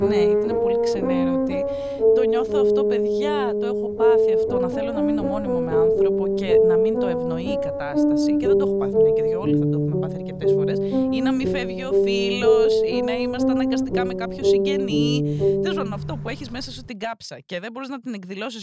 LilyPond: \new Staff \with { instrumentName = "tuba" } { \time 4/4 \tempo 4 = 121 gis4 ais4 c'4 cis'4 | a4 gis2. | a4 b8 cis'8 d'8 cis'8 b8 a8 | g4 a4 b4 cis'4 |
d'4 g4 a4 d4 | fis4 g4 c'4 fis4 | g4 a4 b4 c'4 | fis4 g4 d4 g4 | }